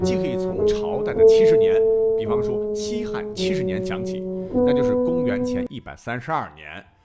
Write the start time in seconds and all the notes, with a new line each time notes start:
0.00 F#3
0.57 G#3
1.15 A3
2.24 G#3
3.37 F#3
4.53 B3